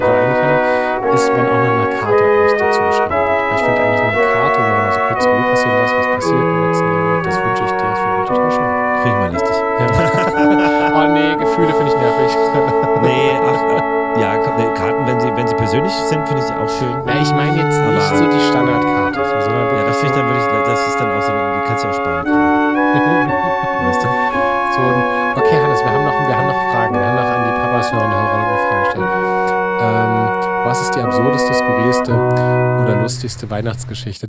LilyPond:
<<
  \new Staff \with { instrumentName = "trumpet" } { \time 4/4 \tempo 4 = 58 b'4 cis''4 dis''4 e''4~ | e''4 dis''4 cis''2 | d''4 e''4 fis''4 e''4~ | e''1~ |
e''8 fis''2 f''4.~ | f''4. fis''8 gis''8 a''4 gis''8~ | gis''8 a''4. gis''2 | fis''2 dis''4 b'4 | }
  \new Staff \with { instrumentName = "saxophone" } { \time 4/4 fis'2 b'8 ais'8 gis'4 | cis''4 b'2 ais'4 | b'4 a'2.~ | a'1~ |
a'4. b'4 cis''4.~ | cis''4. a'8 b'8 cis''4.~ | cis''2 d''4 cis''8 b'8 | ais'2 b'4 fis'4 | }
  \new Staff \with { instrumentName = "trombone" } { \time 4/4 dis'4 cis'4 gis'8 fis'8 e'8 dis'8 | fis'2 gis'4 fis'4~ | fis'4 e'4 d'4 cis'4~ | cis'1~ |
cis'8 fis'8 a'8 gis'8 fis'8 gis'4.~ | gis'4. fis'2 f'8~ | f'8 fis'2~ fis'8 f'4 | fis'2. dis'4 | }
  \new Staff \with { instrumentName = "tuba" } { \time 4/4 b4 ais4 gis4 cis'8 b8 | ais4 b4 e4 fis4 | b4 cis'4 d'4 a4~ | a1~ |
a8 d4 d'4 cis'4.~ | cis'4. d'4 cis'8 b8 cis'8 | b8 a8 gis8 fis8 b4 cis'4 | fis2 b4 b,4 | }
>>